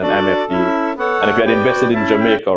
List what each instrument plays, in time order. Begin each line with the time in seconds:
0.00 bassoon D4, clarinet F#4 D5, saxophone A4
0.48 bassoon C#4, clarinet E4 E5
0.95 bassoon B3, clarinet A4 F#5, saxophone C#5
1.19 bassoon A3
1.43 bassoon B3, clarinet G4 G5, saxophone D5
1.66 clarinet F#4
1.91 bassoon C#4, clarinet E4 A5, saxophone E5
2.18 clarinet G5